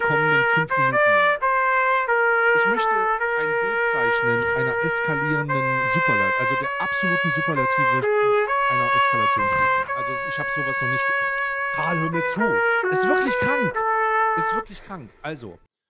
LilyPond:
\new Staff \with { instrumentName = "trumpet" } { \time 4/4 \tempo 4 = 131 ais'4. c''8 d''4 c''4~ | c''8 ais'4. a'4 ais'4~ | ais'1 | c''2~ c''8 cis''4.~ |
cis''8 c''4 gis'4 cis''4.~ | cis''8 c''4 cis''2~ cis''8~ | cis''2~ cis''8 b'8 ais'4 | fis'4 b'4 a'2 | }